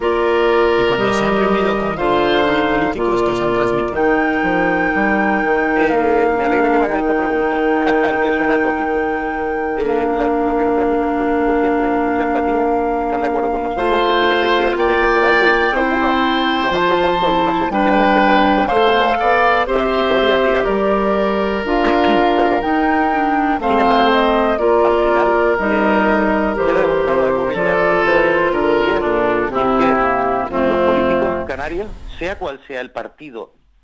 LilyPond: <<
  \new Staff \with { instrumentName = "flute" } { \time 4/4 \tempo 4 = 61 d''4 dis''4 f''4 d''4 | g''2 f''4 g''4~ | g''2 f''2~ | f''2. g''4~ |
g''4 a''4 g''4 f''4 | e''4 d''4 f''4 g''4 | f''8 dis''8 d''4 dis''4 c''4 | d''8 c''8 ais'8 a'8 g'4 f'4 | }
  \new Staff \with { instrumentName = "oboe" } { \time 4/4 ais'2 c''4 ais'4~ | ais'1~ | ais'1~ | ais'2 c''4 d''4 |
c''2 b'4 c''8 d''8 | c''4 ais'2. | c''4 ais'2. | a'4 ais'8 d'8 e'4 c'4 | }
  \new Staff \with { instrumentName = "clarinet" } { \time 4/4 f'4 g'4 f'8 dis'8 f'4 | dis'2~ dis'8 d'8 dis'4~ | dis'2 d'2~ | d'2 f'2 |
e'4 f'8 e'8 d'4 a'4 | g'2 f'4 dis'8 d'8 | c'4 f'4 dis'4 g'4 | f'2 c'8 ais8 a4 | }
  \new Staff \with { instrumentName = "bassoon" } { \time 4/4 ais4 g4 d4 ais,4 | dis8 f8 g8 dis8 ais4 dis4~ | dis2 ais2~ | ais2 a4 ais4 |
c'4 f4 g4 a8 b8 | c'4 g4 d'4 dis'4 | a4 ais4 g4 e8 c8 | f8 e8 d8 ais,8 c4 f,4 | }
>>